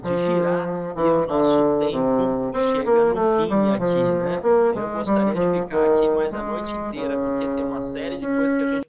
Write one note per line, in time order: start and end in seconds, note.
0.03 0.95 F3
0.95 1.26 E3
1.27 1.91 D3
1.91 2.53 C3
2.53 2.84 C4
2.85 3.14 A#3
3.14 3.46 A3
3.49 3.79 G3
3.79 4.42 F3
4.42 4.73 A#3
4.73 5.05 G#3
5.05 5.33 G3
5.33 5.65 F3
5.71 6.30 D#3
6.30 6.94 G#3
6.94 8.20 C#3
8.20 8.83 C#4